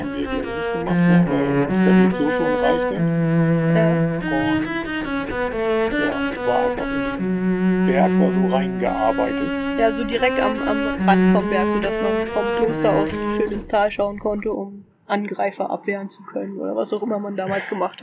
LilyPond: \new Staff \with { instrumentName = "cello" } { \time 4/4 \tempo 4 = 142 cis'8 c'8 ais4 f4 cis4 | fis4 b2 e4~ | e2 dis'4 e'8 dis'8 | cis'8 b8 a4 d'8 cis'8 b4 |
cis'4 fis2.~ | fis4 cis'2. | c'4 cis'4 fis4 gis4 | a4 ais4 dis4 gis4 | }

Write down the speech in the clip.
Haben wir, glaube ich, nicht gemacht, ne? weil uns der Blick so schon reichte. Ja. Und ja, war einfach in diesen Berg da so reingearbeitet. Ja, so direkt am, am Rand vom Berg, sodass man vom Kloster aus schön ins Tal schauen konnte, um Angreifer abwehren zu können oder was auch immer man damals gemacht